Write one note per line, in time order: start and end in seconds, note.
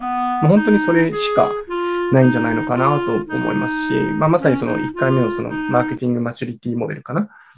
0.00 0.52 B3
0.53 1.07 D#4
1.09 1.63 G#4
1.67 2.17 F4
2.17 2.72 D#4
2.72 3.26 F4
3.26 4.35 D#4
4.38 4.63 C#4
4.63 4.90 D#4
4.93 5.46 F4
5.46 5.98 D#4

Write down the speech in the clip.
もう本当にそれしか ないんじゃないのかなと思いますし、まあ、まさにその1回目のそのマーケティングマチュリティモデルかな